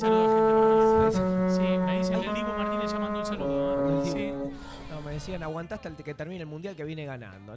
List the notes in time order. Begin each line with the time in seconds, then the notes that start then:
0.00 A3
1.12 F#3
2.24 G#3
3.38 C#3